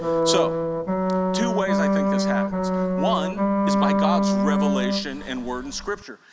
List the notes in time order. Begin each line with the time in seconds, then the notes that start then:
0.00 E3
0.86 F#3
1.66 G3
2.51 F#3
3.36 G3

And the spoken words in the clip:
So, Two ways I think this happens. One is by God's revelation and word in Scripture.